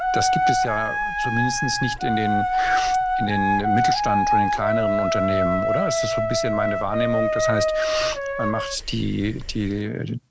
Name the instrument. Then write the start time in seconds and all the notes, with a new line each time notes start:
flute
0.00 F#5
0.66 G#5
1.98 F#5
3.27 G#5
3.62 F#5
3.93 G#5
4.59 E5
6.86 D#5
8.13 C#5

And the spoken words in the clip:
das gibt es ja zumindest nicht in den, in den Mittelstand und in kleineren Unternehmen, oder? Das ist so ein bisschen meine Wahrnehmung. Das heißt, man macht die, die,